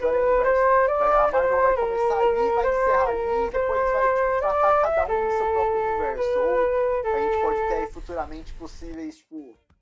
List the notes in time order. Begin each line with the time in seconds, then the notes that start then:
0.00 B4
0.44 C5
0.87 D5
1.32 C5
1.76 A#4
2.63 C5
3.06 A#4
3.53 C5
4.41 D5
4.84 E5
5.08 A4
6.16 B4
7.03 A4